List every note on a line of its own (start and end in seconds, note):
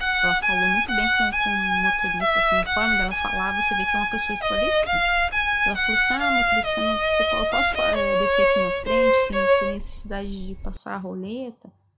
0.00 0.41 F#5
0.41 0.86 G#5
0.88 1.32 F#5
1.32 2.20 G#5
2.20 2.64 E5
2.65 3.10 F#5
3.10 4.41 G#5
4.41 4.85 D#5
4.85 5.30 F5
5.32 5.74 G#5
5.74 6.19 F#5
6.19 6.63 F5
6.63 7.51 D#5
7.51 7.74 F5
7.74 7.95 D#5
7.95 8.83 C#5
8.85 9.30 C5
9.33 9.77 C#5